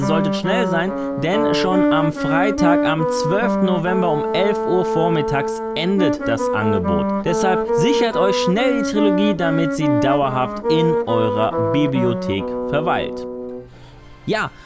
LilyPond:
\new Staff \with { instrumentName = "bassoon" } { \time 4/4 \tempo 4 = 141 g4 fis4 cis4 d4 | d'4 cis'4 d'4 b4 | g4 a2.~ | a2 d'8 cis'8 b8 a8 |
g4 a4 ais4 b4 | cis'4 d'4 cis'4 d'4 | gis4 ais4 b4 e4 | fis4 b,2. | }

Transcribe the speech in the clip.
solltet schnell sein, denn schon am Freitag, am 12. November um 11 Uhr vormittags endet das Angebot. Deshalb sichert euch schnell die Trilogie, damit sie dauerhaft in eurer Bibliothek verweilt. Ja,